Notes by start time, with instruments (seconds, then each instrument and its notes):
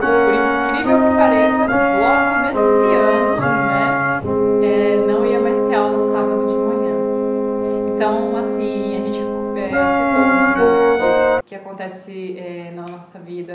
0.00 tuba A#3, trombone C#4, horn A#4, trumpet F#5
0.83 tuba C4, trombone D#4, horn G#4, trumpet D#5
1.67 trombone C#4, tuba C#4, trumpet F5
2.52 tuba G#3, trombone C4, trumpet D#5
3.38 tuba C#3, trombone C#4, trumpet F5
4.22 tuba G#3, trombone C4, trumpet D#5
9.70 tuba C#4, trombone C#4, trumpet F5
10.11 tuba C4
10.55 tuba A#3, horn A#4, trumpet F#5
10.98 trombone D#4, horn C5